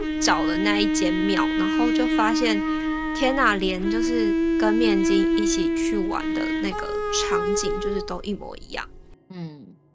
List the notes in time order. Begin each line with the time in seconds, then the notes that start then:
0.00 D#4
3.83 E4
6.18 D#4
6.71 G#4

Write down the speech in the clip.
找了那一间庙，然后就发现天呐，连就是跟面筋一起去玩的那个场景，就是都一模一样。嗯